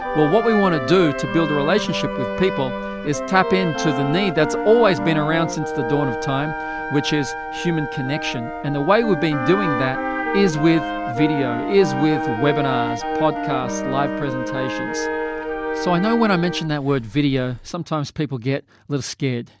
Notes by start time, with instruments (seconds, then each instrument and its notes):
0.00 bassoon B3, clarinet G4, oboe D5, flute G5
0.30 bassoon G#3, flute F5
0.60 bassoon C4, flute E5
0.94 oboe C5
1.24 bassoon G3, flute D5
1.86 oboe B4
3.10 bassoon C4, oboe C5, flute E5
3.40 bassoon A#3
3.71 bassoon A3, clarinet C4, flute F5
4.35 bassoon A#3, clarinet D4, oboe A#4
4.64 bassoon G#3
4.95 bassoon G3
5.27 bassoon F3
5.56 bassoon D#3, clarinet D#4, flute G5
8.03 bassoon D#4
8.33 flute F5
8.64 flute G5
9.00 bassoon D4
9.28 bassoon C4, clarinet D4, oboe D5
9.61 bassoon B3
9.89 bassoon C4, clarinet D#4, oboe G4
10.23 bassoon A#3
10.52 bassoon G#3, oboe C5, flute F5
11.13 bassoon A#3, clarinet D4, oboe A#4
11.45 bassoon G#3
11.75 bassoon G3, clarinet D#4, flute G5
12.07 bassoon D#3
12.37 bassoon A#3, flute F5
12.66 clarinet D4
12.97 bassoon D#3, clarinet D#4, flute G5
13.30 clarinet D4, flute F5
13.61 bassoon G3, clarinet D#4, flute D#5
14.22 bassoon G#3, flute C5
14.53 oboe G#4
14.85 bassoon D#3, flute A#4
15.48 oboe G4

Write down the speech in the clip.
Well, what we want to do to build a relationship with people is tap into the need that's always been around since the dawn of time, which is human connection. And the way we've been doing that is with video, is with webinars, podcasts, live presentations. So I know when I mention that word video, sometimes people get a little scared.